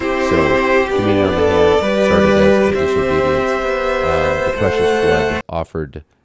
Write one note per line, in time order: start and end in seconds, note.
0.00 0.88 C4
0.00 0.89 E4
0.00 1.36 G4
0.00 0.88 C5
0.89 1.80 B3
0.89 1.82 D4
0.89 2.73 D5
1.36 1.81 A4
1.80 2.71 G3
1.80 4.54 G4
1.80 2.72 B4
2.73 3.62 C4
2.73 5.41 C5
2.73 4.55 E5
3.62 4.53 B3
4.54 5.41 A3
4.54 5.41 A4
4.54 5.41 F#5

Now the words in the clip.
so, communion on the hand started as a disobedience. Uh, the precious blood offered